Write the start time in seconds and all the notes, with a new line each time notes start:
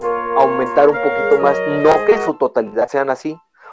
0.00 A#3 F4 A#4 C#5
0.89 A#4 C#5 F5
1.16 G#3
1.38 F#3 D#5
1.83 G#3 G#4 C5
2.08 F#4 A#4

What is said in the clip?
aumentar un poquito más, no que su totalidad sean así,